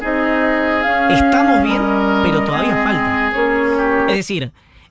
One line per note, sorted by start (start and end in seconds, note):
0.00 0.85 C4
0.00 0.84 D#4
0.00 1.67 G#4
0.00 0.82 D#5
0.82 2.51 C#4
0.82 1.67 C#4
0.82 1.63 F5
1.63 2.49 G3
1.63 2.51 A#4
1.63 3.30 D#5
2.49 3.32 G#3
2.49 3.33 C4
2.49 3.77 G#4
3.32 4.16 A#3
3.32 4.16 C#4
3.32 4.15 C#5
3.77 4.16 G4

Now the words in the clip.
Estamos bien, pero todavía falta. Es decir,